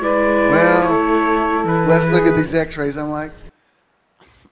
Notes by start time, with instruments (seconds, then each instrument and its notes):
0.00 cello G#3, viola E4, saxophone B4, trumpet D5
0.82 cello A3, saxophone A4, trumpet C#5
1.64 cello E3, trumpet B4
2.05 saxophone G#4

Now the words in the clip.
"Well," let's look at these x rays. I'm like,